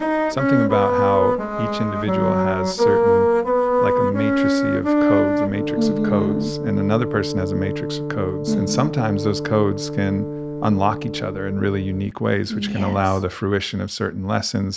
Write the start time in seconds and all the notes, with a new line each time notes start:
0.00 D#4
0.35 C#4
0.69 B3
1.37 G#3
2.06 F#3
2.77 A#3
3.44 B3
4.13 C#4
4.83 D4
5.50 D3